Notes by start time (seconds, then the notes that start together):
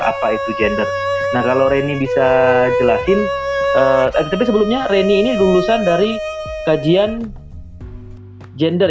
0.00 C#5
2.05 B4
3.06 C#5
4.12 D#5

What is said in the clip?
apa itu gender. Nah kalau Reni bisa jelasin Uh, tapi sebelumnya Reni ini lulusan dari kajian gender